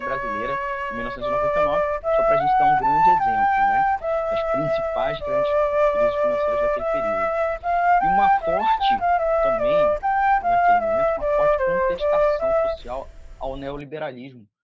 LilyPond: \new Staff \with { instrumentName = "flute" } { \time 4/4 \tempo 4 = 150 cis''2. d''4~ | d''4 e''4 fis''4 a''4 | g''2 e''2~ | e''4 d''2.~ |
d''4 e''2 f''4 | g''4 e''8 a''8 g''8 f''8 e''4 | d''4 g''4 f''4 e''4 | d''4 c''4 d''4 e''4 | }